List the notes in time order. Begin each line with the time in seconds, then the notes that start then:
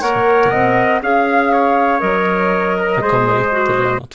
0.00 A#3 A#4 C#5 F#5
0.50 C4 D#5
1.01 C#4 G#4 F5
1.52 C#5
1.99 F#3 A#4 D#5
2.77 A#4
3.00 G#3 G#4 C5
3.51 F#4